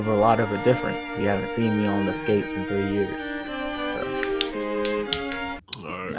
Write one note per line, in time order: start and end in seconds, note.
0.00 1.59 A#3
0.00 1.60 D4
0.00 3.45 A#4
0.00 1.59 F5
1.59 2.12 D#4
1.59 3.46 D#4
1.59 2.65 G5
2.14 2.41 D#3
2.42 3.19 D#4
2.67 2.93 F5
2.93 4.51 G5
3.19 3.45 D4
3.45 3.73 C4
3.45 3.99 D4
3.45 3.99 D5
3.75 4.00 B3
3.99 4.27 C4
3.99 5.05 D#4
3.99 4.52 G4
4.27 4.53 A#3
4.51 5.06 G#3
4.51 5.31 G#4
4.51 5.04 C5
5.05 5.58 C#4
5.05 5.59 C#4
5.05 5.58 F5
5.31 5.57 A#4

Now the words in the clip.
of a lot of a difference. You haven't seen me on the skates in three years. So Alright.